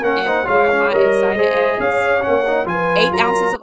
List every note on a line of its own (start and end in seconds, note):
0.00 0.45 A#3
0.00 0.25 C#4
0.00 0.22 A#4
0.00 0.46 F#5
0.25 0.45 D#4
0.25 0.46 C5
0.45 0.91 G#3
0.45 0.67 F4
0.45 1.34 C#5
0.45 0.90 F5
0.70 0.90 C#4
0.90 1.33 G3
0.90 1.34 A#4
0.90 1.80 D#5
1.33 1.77 G#3
1.33 2.21 G#4
1.33 1.79 C5
1.79 2.23 C#4
1.79 2.68 C#5
1.79 2.22 F5
2.21 2.43 C#4
2.21 2.66 F#5
2.27 2.65 A#3
2.47 2.65 D#4
2.65 3.09 F3
2.65 3.54 F4
2.65 3.12 B4
2.65 3.11 G#5
3.11 3.55 F#3
3.11 3.56 A#4
3.11 3.56 A#5